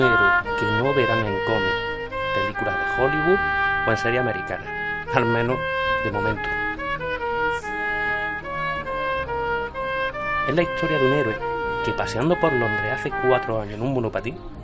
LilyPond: \new Staff \with { instrumentName = "oboe" } { \time 4/4 \tempo 4 = 142 f'4 ais'4 c''4 ais'4~ | ais'4 c''4 g'2~ | g'2. gis'4 | ais'4 c''4. ais'8 gis'4 |
cis''8 b'8 ais'4 gis'2 | cis''4 c''4 ais'4 c''4 | d''4 c''2 ais'4~ | ais'4 gis'2 g'4 | }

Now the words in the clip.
héroe que no verán en cómics, películas de Hollywood o en serie americana al menos de momento. Es la historia de un héroe que paseando por Londres hace cuatro años en un monopatín,